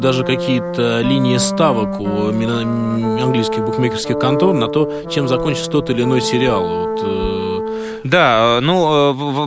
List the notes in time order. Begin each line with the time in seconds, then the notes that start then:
0.00 F3
1.00 G3
2.03 F#3
2.49 G#3
3.00 A3
4.02 D3
5.02 E3
6.00 A3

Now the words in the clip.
даже какие-то линии ставок у английских букмекерских контор на то, чем закончится тот или иной сериал. Вот, э, да, ну,